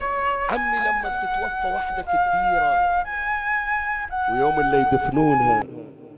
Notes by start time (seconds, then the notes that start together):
0.00 C#5
0.53 G#5
1.02 F#5
2.05 F5
3.04 G#5
4.09 F#5
5.13 G#5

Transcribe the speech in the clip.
عمي لما تتوفى واحدة في الديرة ويوم اللي يدفنونها